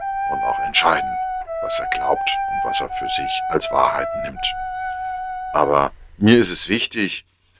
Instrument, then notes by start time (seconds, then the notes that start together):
flute
0.00 G5
0.73 F#5
1.46 E5
1.81 F#5
2.15 G5
2.87 F#5
3.60 E5
4.33 F#5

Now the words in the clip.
und auch entscheiden, was er glaubt und was er für sich als Wahrheit nimmt. Aber mir ist es wichtig,